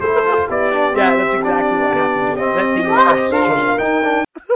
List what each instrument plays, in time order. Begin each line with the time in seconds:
0.00 tuba A3, trombone E4, horn A4, trumpet C5
0.25 trombone F4
0.45 tuba B3, trombone E4, horn G4, trumpet D5
0.72 trombone D4
0.92 trombone C4, tuba C4, trumpet E5
1.44 trombone D4, trumpet D5
1.92 tuba B3
2.36 trombone C4, tuba C4, trumpet D#5
2.83 trombone G4, horn C5
3.29 tuba D4, trombone F4, trumpet F5
3.53 horn A#4
3.78 tuba D#4, trombone D#4, trumpet G5
4.03 trombone D4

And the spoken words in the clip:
yeah, that's exactly what happened to it. That thing got destroyed.